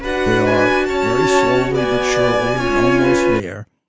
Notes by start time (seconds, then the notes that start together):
0.00 D4 F#4 B4 F#5
0.46 G#5
0.85 C#4 C#5 A5
1.70 B3 D5 G#5
2.57 C#4 F4 C#5
3.02 B4